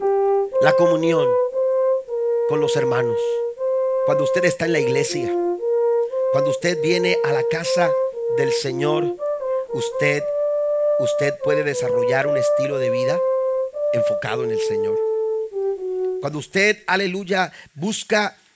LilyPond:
\new Staff \with { instrumentName = "horn" } { \time 4/4 \tempo 4 = 118 g'4 c''4 b'4 c''4 | ais'2. c''4~ | c''4 ais'4 f'4 ais'4 | c''4 ais'2 c''4 |
ais'4 f'4 d''8 c''8 ais'8 c''8 | d''2~ d''8 c''8 b'4 | d''4 c''2 d''4 | a'2~ a'8 g'8 fis'4 | }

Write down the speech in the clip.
La comunión con los hermanos. Cuando usted está en la iglesia, cuando usted viene a la casa del Señor, usted, usted puede desarrollar un estilo de vida enfocado en el Señor. Cuando usted, aleluya, busca